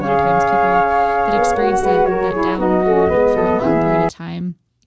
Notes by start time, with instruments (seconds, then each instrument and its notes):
0.00 tuba C#4, saxophone G#4, flute C#5 F5
1.35 tuba B3
1.54 tuba A#3, saxophone F#4, flute F#5
1.81 tuba G#3, flute B4
2.05 tuba F#3, flute A#4 C#5
2.31 saxophone E4, flute G#4
2.57 tuba B3, saxophone D#4, flute F#4 D#5
2.85 tuba A3, saxophone C#4
3.07 tuba G#3, saxophone B3, flute B4
3.34 tuba F#3, flute A4
3.59 tuba E3, flute G#4 E5